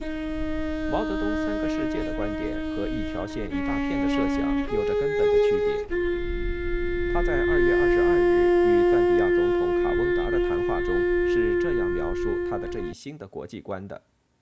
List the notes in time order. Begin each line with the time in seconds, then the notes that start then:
0.00 D#4
3.49 C#4
4.67 G#4
5.90 F4